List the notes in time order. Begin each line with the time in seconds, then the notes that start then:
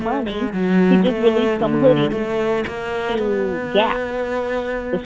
0.00 A3
0.28 G#3
0.53 F#3
1.08 A3
1.60 D3
2.11 A3
2.67 A#3
3.18 B3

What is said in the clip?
money. He just released some hoodies to Gap. The